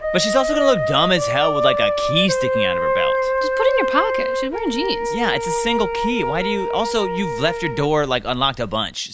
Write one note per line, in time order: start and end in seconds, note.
0.00 1.13 D#5
1.15 2.27 D5
2.27 4.51 C5
4.51 7.91 A#4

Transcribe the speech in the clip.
But she's also gonna look dumb as hell with like a key sticking out of her belt. Just put it in your pocket. She's wearing jeans. Yeah, it's a single key. Why do you? Also, you've left your door like unlocked a bunch.